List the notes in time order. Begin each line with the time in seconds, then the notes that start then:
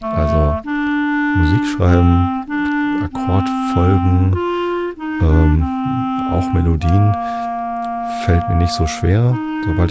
0.01 A3
0.64 D4
1.82 C4
2.46 D4
3.11 C4
4.31 F4
4.96 D#4
5.26 D4
5.56 C4
6.78 A#3
9.28 D#4